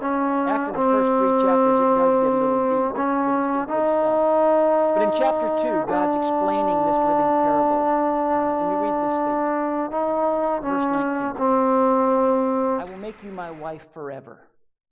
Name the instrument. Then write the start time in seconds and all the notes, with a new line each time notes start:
trombone
0.00 C#4
0.75 C4
2.96 C#4
3.67 D#4
5.89 D4
9.91 D#4
10.61 C#4
11.37 C4